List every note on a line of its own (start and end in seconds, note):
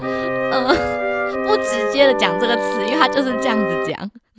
0.00 0.65 C4
0.00 0.67 G4
0.00 0.68 C5
0.00 0.67 D#5
0.67 1.32 B3
0.67 1.00 G#4
0.67 1.32 D5
0.67 1.32 F5
1.00 1.65 G4
1.32 1.64 C4
1.32 1.96 C5
1.32 1.97 D#5
1.64 1.97 G#3
1.64 1.95 G#4
1.95 3.29 G3
1.95 3.26 D4
1.95 3.26 B4
1.95 3.28 D5
3.27 3.90 C4
3.27 3.90 G4
3.27 3.90 D#5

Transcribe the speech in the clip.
呃不直接的讲这个词，因为他就是这样子讲。